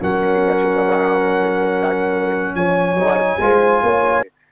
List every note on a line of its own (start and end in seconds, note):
0.00 2.54 F#3
0.00 2.96 C#4
0.00 2.55 A#4
0.00 2.55 F#5
2.54 2.94 F3
2.54 3.39 C#5
2.54 4.23 G#5
2.94 3.36 F#3
2.94 3.39 D#4
3.39 3.82 G#3
3.39 4.23 F4
3.39 3.83 C5
3.82 4.23 A#3
3.82 4.23 C#5